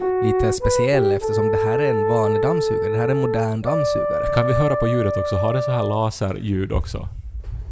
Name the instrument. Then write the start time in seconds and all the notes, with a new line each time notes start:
horn
0.00 F#4
0.60 B4
0.92 G4
1.21 A4
3.62 D5